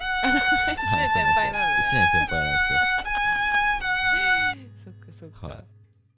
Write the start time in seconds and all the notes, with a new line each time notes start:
0.00 F#5
0.77 A5
1.53 G#5
2.28 F#5
3.04 G#5
3.80 F#5